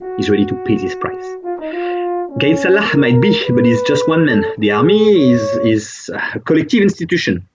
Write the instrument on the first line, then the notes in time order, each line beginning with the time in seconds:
horn
0.00 F#4
1.43 F4
1.59 D#4
1.72 F4
2.28 C#4
2.86 A#4
3.43 B4
4.27 A4
4.59 G#4
5.15 C#5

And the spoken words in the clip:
is ready to pay this price. Gaid Salah might be, but he's just one man. The army is, is a collective institution.